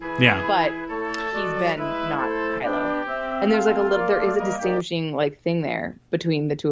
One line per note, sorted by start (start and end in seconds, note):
0.00 0.88 E3
0.00 1.28 E4
0.00 0.88 G#4
0.00 0.88 B4
0.88 1.33 A3
0.88 1.75 A4
0.88 1.32 C#5
1.31 1.54 G#3
1.31 1.74 F#4
1.31 1.76 D5
1.54 1.75 F#3
1.75 2.19 G#3
1.75 2.61 E4
1.75 2.17 B4
1.75 2.17 E5
2.17 2.62 A3
2.17 2.61 A4
2.17 2.61 C5
2.61 3.05 B3
2.61 3.05 D4
2.61 3.50 G4
2.61 3.05 D5
3.05 3.49 C4
3.05 3.95 C4
3.05 3.48 E5
3.48 3.93 A3
3.48 4.37 F4
3.48 3.92 F5
3.93 4.15 A#3
3.93 4.80 A#3
3.93 4.38 D5
4.17 4.37 A3
4.37 4.59 G3
4.37 4.58 A#4
4.37 4.60 D#5
4.58 4.80 D#3
4.58 4.80 G4
4.58 4.80 D5